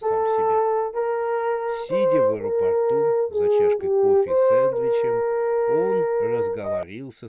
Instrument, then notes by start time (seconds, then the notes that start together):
horn
0.01 A4
0.94 A#4
1.89 C5
2.40 A#4
3.31 G#4
3.79 G4
4.26 C5
4.72 A#4
6.62 D#5